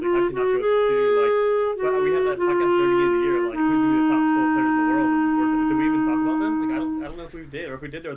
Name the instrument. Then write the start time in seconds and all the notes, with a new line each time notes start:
clarinet
0.00 F4
0.32 F#4
0.59 G#4
1.75 F#4
2.36 F4
3.52 D#4